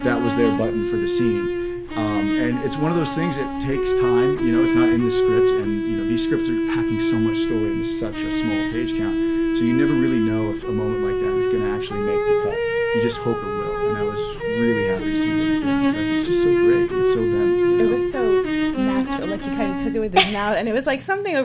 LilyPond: \new Staff \with { instrumentName = "viola" } { \time 4/4 \tempo 4 = 96 cis'4 f'2 dis'4 | cis'2 fis'4 e'4 | fis'4 e'2.~ | e'4 dis'4 e'2~ |
e'4 fis'2 gis'4 | ais'4 gis'2 ais'4 | dis'4 cis'8 dis'8 f'4 fis'8 f'8~ | f'4 fis'8 dis'8 c'8 cis'16 dis'16 cis'4 | }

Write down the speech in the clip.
that was their button for the scene. Um, and it's one of those things that takes time. You know, it's not in the script, and you know these scripts are packing so much story into such a small page count, so you never really know if a moment like that is going to actually make the cut. You just hope it will, and I was really happy to see that it did because it's just so great. It's so them. You know, It was so natural. Like he kind of took it with his mouth, and it was like something a